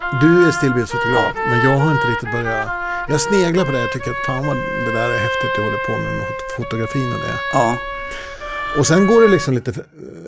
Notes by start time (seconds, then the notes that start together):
0.00 F4
0.89 A#4
1.35 A4
1.77 A#4
2.24 G#4
2.44 G4
2.65 F4
3.07 A#4
3.54 C5
3.98 C#5
4.42 C5
6.60 C#5
8.40 D5
8.83 C#5